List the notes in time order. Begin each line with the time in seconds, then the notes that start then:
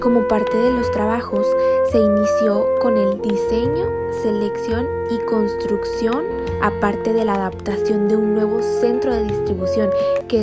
0.00 B4
1.30 C5
1.91 D5
2.53 C5
3.19 A#4
7.64 G#4
9.57 C#5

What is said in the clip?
como parte de los trabajos se inició con el diseño, selección y construcción, aparte de la adaptación de un nuevo centro de distribución, que